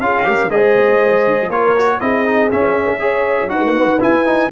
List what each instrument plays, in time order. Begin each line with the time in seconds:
0.00 tuba C#4, trombone F4, horn G#4, trumpet F5
0.24 trombone G4, horn A#4
0.49 tuba G#3, trombone G#4, horn C5, trumpet D#5
1.49 tuba A#3, trombone F4, horn A#4, trumpet C#5
1.77 trombone F#4
2.00 tuba C4, trombone E4, horn G#4, trumpet D#5
2.25 trombone D#4
2.51 trombone C#4, tuba C#4, trumpet E5
2.98 trombone G#4, horn C#5
3.48 tuba D#4, trombone F#4, horn B4, trumpet F#5
4.00 trombone E4, tuba E4, trumpet G#5
4.25 trombone D#4